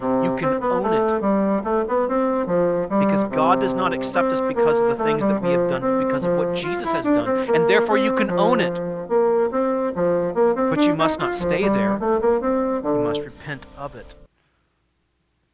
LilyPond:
\new Staff \with { instrumentName = "bassoon" } { \time 4/4 \tempo 4 = 145 c4 c'8 b8 a4 g4 | a8 b8 c'4 f4 g4 | c2 c'4 ais4 | a8 g8 f4 c'4 f4 |
f'8 e'8 d'8 c'8 ais4 c'4 | f2 ais4 c'4 | f4 ais8 c'8 d'8 dis'8 f'8 f8 | g4 a8 ais8 c'4 d4 | }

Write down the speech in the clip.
you can own it. Because God does not accept us because of the things that we have done, but because of what Jesus has done. And therefore, you can own it. But you must not stay there, you must repent of it.